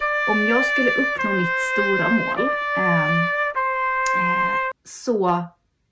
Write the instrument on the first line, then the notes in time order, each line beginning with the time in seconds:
trumpet
0.00 D5
1.18 C5
2.36 D5
3.55 C5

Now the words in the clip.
om jag skulle uppnå mitt stora mål eh, eh, så